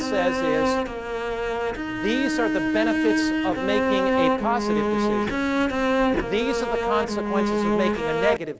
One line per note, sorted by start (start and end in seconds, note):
0.00 0.86 C4
0.86 1.74 A#3
1.74 3.51 D#4
3.55 4.39 C4
4.39 5.27 G#3
5.30 5.70 C#4
5.70 6.14 C4
6.20 7.07 A#3
7.07 7.95 G#3
7.95 8.37 A#3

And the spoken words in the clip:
says is these are the benefits of making a positive decision, these are the consequences of making a negative